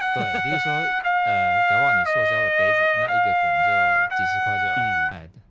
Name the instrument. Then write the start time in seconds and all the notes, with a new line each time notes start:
trumpet
0.00 F#5
1.04 F5
2.05 D#5
3.07 F5
4.10 F#5